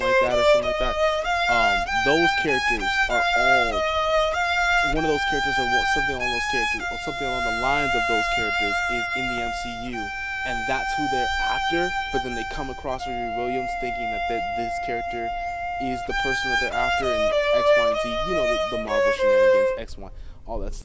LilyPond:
\new Staff \with { instrumentName = "violin" } { \time 4/4 \tempo 4 = 97 c''8 d''8 dis''4 f''4 g''4 | gis''8 g''8 f''4 dis''4 f''4 | g''2 gis''4 f''4~ | f''1 |
g''1~ | g''4 f''2.~ | f''2 g''4 f''8 dis''8 | d''4 dis''4. cis''8 c''4 | }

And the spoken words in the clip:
like that or something like that. Um, those characters are all one of those characters or something along those characters or something along the lines of those characters is in the MCU and that's who they're after but then they come across Riri Williams thinking that, that this character is the person that they're after in X, Y, and Z. You know the, the Marvel shenanigans, X, Y, all that's